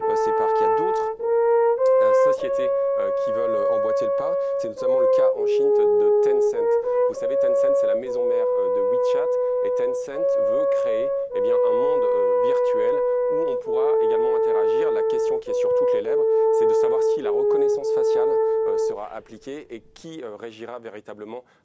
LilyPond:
\new Staff \with { instrumentName = "horn" } { \time 4/4 \tempo 4 = 101 a'2 ais'4 c''4 | cis''1 | c''4 gis'2 ais'8 b'8 | cis''4. b'2~ b'8~ |
b'4 cis''2 b'4~ | b'2. a'4~ | a'2 b'4 a'4~ | a'4 gis'4 a'2 | }